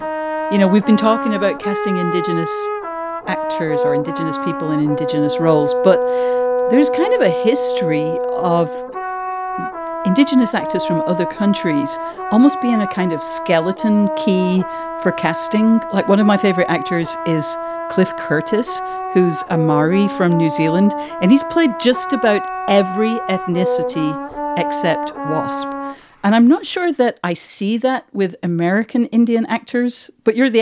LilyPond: \new Staff \with { instrumentName = "trombone" } { \time 4/4 \tempo 4 = 74 dis'4 cis'4 gis'4. e'8 | dis'8 b8 cis'4 b2~ | b2. fis'4 | e'4 dis'4 e'4 fis'4 |
e'4 dis'4 e'2 | fis'4 e'2 fis'4 | b8 cis'8 d'4 e'4 fis'4~ | fis'4 b8 cis'8 d'4 cis'4 | }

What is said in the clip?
you know, we've been talking about casting Indigenous actors or Indigenous people in Indigenous roles, but there's kind of a history of Indigenous actors from other countries almost being a kind of skeleton key for casting. Like one of my favorite actors is Cliff Curtis, who's a Maori from New Zealand, and he's played just about every ethnicity except Wasp. And I'm not sure that I see that with American Indian actors, but you're the